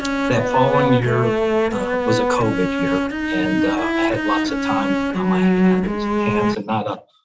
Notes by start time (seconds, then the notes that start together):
0.00 C#4
0.33 B3
1.05 A3
1.71 B3
2.41 C#4
3.10 D#4
3.78 E4
4.15 D#4
4.48 C#4
5.14 F#3
5.86 G#3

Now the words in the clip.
that following year uh, was a COVID year, and uh, I had lots of time on my hands, hands, and not a